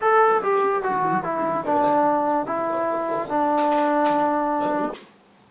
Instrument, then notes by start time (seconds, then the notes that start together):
trombone
0.01 A4
0.42 G4
0.83 F#4
1.23 E4
1.64 D4
2.46 E4
3.29 D4